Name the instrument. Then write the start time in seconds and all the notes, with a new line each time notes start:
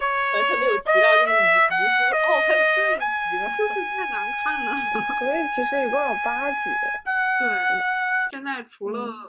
trumpet
0.00 C#5
0.85 D#5
1.26 E5
1.70 F#5
2.12 D#5
2.99 G#5
7.05 F#5